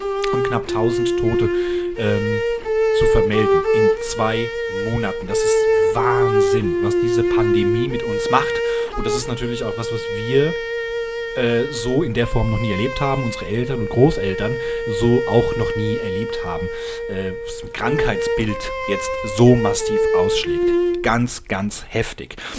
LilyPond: \new Staff \with { instrumentName = "viola" } { \time 4/4 \tempo 4 = 91 g'4 f'2 ais'4 | a'4 g'8 a'8 ais'2 | a'4 g'4 f'2 | ais'4. gis'8 ais'2~ |
ais'2~ ais'8 c''4.~ | c''8 ais'2.~ ais'8~ | ais'2. a'8 ais'8 | c''4. ais'8 a'4 f'4 | }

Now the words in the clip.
und knapp 1000 Tote ähm, zu vermelden in zwei Monaten. Das ist Wahnsinn, was diese Pandemie mit uns macht. Und das ist natürlich auch was, was wir äh, so in der Form noch nie erlebt haben, unsere Eltern und Großeltern so auch noch nie erlebt haben. Äh, das Krankheitsbild jetzt so massiv ausschlägt ganz, ganz heftig.